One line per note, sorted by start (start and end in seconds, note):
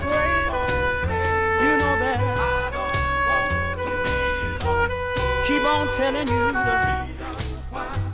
0.00 0.52 C#5
0.52 1.06 B4
1.09 2.17 A4
2.17 2.71 B4
2.71 3.77 C#5
3.77 4.58 B4
4.64 4.88 A#4
4.88 6.25 B4
6.27 6.53 A#4
6.53 7.07 F#4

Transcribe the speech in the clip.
praying, you know that I don't want to be lost. Keep on telling you the reason why